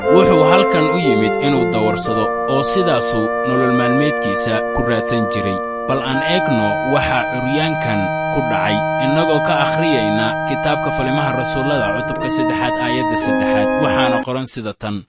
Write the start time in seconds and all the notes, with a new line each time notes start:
0.00 A3 C4 C5 F5
0.76 A#4
1.00 G3 F4 A4
1.53 F3
2.03 A#3 A#4 D5
6.09 D#3 D#4 G5
12.18 D#4 A#5
13.21 C4 C5 G#5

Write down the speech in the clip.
Wuxuu halkan u yimid inuu dawarsado oo sidaasuu nolol maalmeedkiisa ku raadsan jiray. Bal aan eegno waxaa curyaankan ku dhacay. Innagoo ka akhriyayna kitaabka falimaha rasuullada cutubka saddexaad aayadda saddexaad waxaana qoran sida tan.